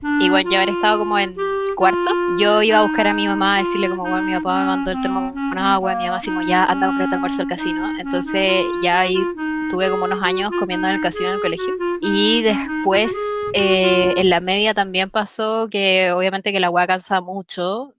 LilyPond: \new Staff \with { instrumentName = "clarinet" } { \time 4/4 \tempo 4 = 135 d'4 f'2 g'4 | f'2 dis'2 | f'4 dis'4 cis'4 c'4 | cis'8 c'8 ais4 dis'4 cis'4~ |
cis'4 dis'4 cis'8 dis'8 f'4 | fis'8 f'8 dis'4 gis'4 fis'8 f'8 | dis'4 gis'4 fis'8 f'8 dis'4 | cis'8 dis'8 f'16 fis'16 gis'4 fis'8 f'4 | }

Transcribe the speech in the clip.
Y bueno, ya haber estado como en cuarto, yo iba a buscar a mi mamá a decirle como, bueno, mi papá me mandó el termo con agua, mi mamá así como, ya anda a comprar tu almuerzo al casino. Entonces ya ahí tuve como unos años comiendo en el casino en el colegio. Y después eh, en la media también pasó que obviamente que la agua cansa mucho